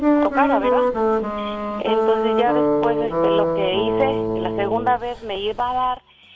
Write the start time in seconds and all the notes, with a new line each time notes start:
0.00 D4
0.29 C#4
0.60 B3
0.93 A3
1.21 G#3
1.84 A3
2.45 D3
3.09 E3
3.71 A2